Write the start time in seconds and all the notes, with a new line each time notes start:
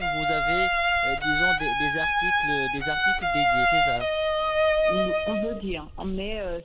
0.00 F5
1.20 F#5
1.59 G#5
2.80 F#5
3.21 F5
3.99 D#5